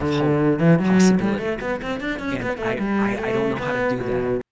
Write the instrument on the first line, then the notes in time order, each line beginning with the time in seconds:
cello
0.00 D3
0.59 E3
0.79 F#3
1.20 G3
1.38 A3
1.60 B3
1.81 C4
2.00 D4
2.19 C#4
2.41 B3
2.57 A3
2.79 G3
3.17 A3
3.58 B3
4.00 B2